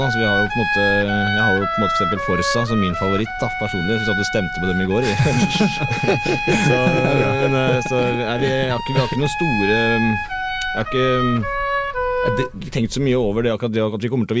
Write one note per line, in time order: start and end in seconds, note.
0.00 0.49 F#5
0.49 1.04 G#5
1.07 1.60 F#5
1.60 2.15 E5
2.15 2.66 C#5
2.66 2.92 D#5
2.92 3.20 E5
3.25 4.88 F#5
4.90 8.69 G#5
8.69 9.23 A#5
9.23 10.29 G#5
10.29 10.83 F#5
10.85 11.39 D#5
11.41 11.94 C#5
11.94 12.48 B4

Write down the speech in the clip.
Da, så vi har jo på en måte, jeg har jo på en måte eksempel Forsa som min favoritt da, personlig. Vi satt og stemte på dem i går. så, men, eh, så vi, har ikke, vi har ikke noen store Jeg har ikke jeg har ikke tenkt så mye over det akkurat det at vi kommer til å